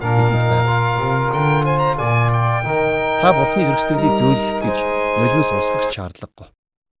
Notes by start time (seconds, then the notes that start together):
0.00 A#2 D4 A#4 F5
0.32 D#4
0.66 F4
0.97 C3
1.32 D3 G5
1.63 C5 G#5
1.78 A#5
1.96 A#2 D5 G#5
2.32 G5
2.63 D#3 D#4 A#4
3.30 D#4
3.94 G3 A#5
4.60 G#3 C5 G#5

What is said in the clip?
бидэнд байгаа. Та бурхны зөргсдөглийг зөөлөх гэж нулимс урсгах шаардлагагүй.